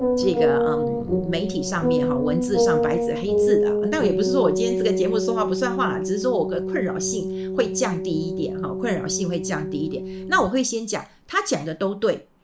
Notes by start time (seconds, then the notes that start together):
0.00 B3
0.34 A#3
1.09 F#3
1.81 B3
2.54 A#3
3.26 G#3
3.99 F#3